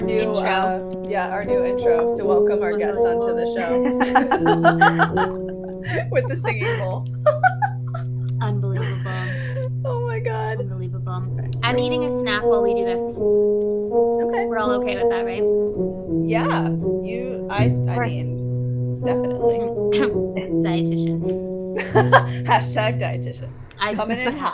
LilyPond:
\new Staff \with { instrumentName = "tuba" } { \time 4/4 \tempo 4 = 82 fis2 b8 ais8 gis4 | ais4 b4 e4 fis4 | b,1~ | b,1 |
b4 ais4 gis4 ais4 | b8 ais8 gis8 fis8 e4 fis4 | b,2 b8 ais8 gis8 fis8 | e4 fis4 b,2 | }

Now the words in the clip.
new Intro. uh yeah our new intro to welcome our guests onto the show. With the singing bowl. Unbelievable. Oh my god. Unbelievable. Okay, i'm great. eating a snack while we do this. Okay. We're all okay with that right? Yeah. You i i mean definitely. Dietitian. Hashtag dietitian. I Coming just, in it has